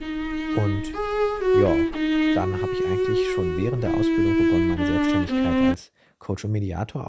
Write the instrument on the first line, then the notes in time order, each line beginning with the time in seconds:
viola
0.00 D#4
0.94 G#4
1.41 F#4
1.67 E4
1.94 D#4
2.39 F#4
3.85 E4
4.77 D4
5.28 C4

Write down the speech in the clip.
Und ja, dann habe ich eigentlich schon während der Ausbildung begonnen, meine Selbstständigkeit als Coach und Mediator